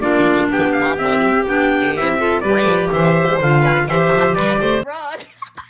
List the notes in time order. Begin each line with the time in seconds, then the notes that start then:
0.00 A#3 D4 F4 D5
0.50 B3 G4 G5
0.72 F5
0.96 C4 E5
1.47 B3 D4 G5
1.96 C4 E4 E5
2.18 F4 A4
2.40 G3 G4 B4 D5
2.64 F3
2.91 E3 C5 E5
3.40 D3 F4 F5
3.60 B4
3.87 E3 G4 C5 E5
4.13 F3
4.34 G3 B4 D5
4.60 A3 C5